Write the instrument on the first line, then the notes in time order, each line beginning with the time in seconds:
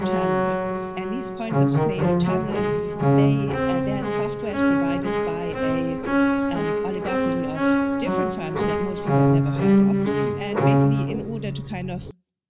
double bass
0.00 F#3
1.51 C#3
1.75 D#3
2.02 F3
2.24 F#3
2.54 G#3
3.01 C#3
3.53 C4
4.02 G#3
4.52 C#4
5.03 G#3
5.53 C4
6.06 C#4
6.55 G#3
7.07 C4
7.55 C#4
8.05 F#3
8.59 G#3
9.08 C#3
9.59 G3
10.05 G#3
10.59 C#3